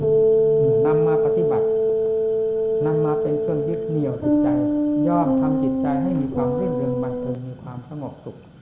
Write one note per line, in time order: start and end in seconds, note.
0.00 4.21 A3
4.22 5.23 D4
5.23 6.29 C4
6.34 7.35 B3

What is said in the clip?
เมื่อนำมาปฏิบัตินำมาเป็นเครื่องยึดเหนี่ยวจิตใจย่อมทำจิตใจให้มีความรื่นเริงบันเทิงมีความสงบสุข